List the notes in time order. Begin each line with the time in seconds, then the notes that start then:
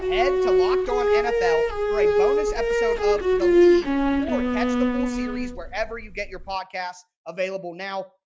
0.00 F#4
0.87 G#4
1.27 A#4
1.69 G#4
2.55 A#4
2.97 G#4
3.20 F#4
3.40 F4
3.83 C#4
4.27 B3